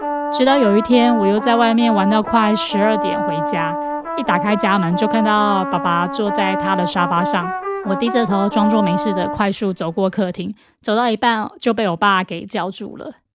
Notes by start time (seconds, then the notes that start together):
0.00 D4
0.47 E4
0.90 D4
1.39 C#4
1.78 D4
2.25 E4
2.69 D4
4.04 E4
4.25 D4
4.49 E4
4.91 D4
5.36 C#4
6.27 D4
6.93 C#4
7.17 D4
7.40 F#4
7.62 G4
7.84 C#4
8.06 F#4
8.30 E4
8.50 D4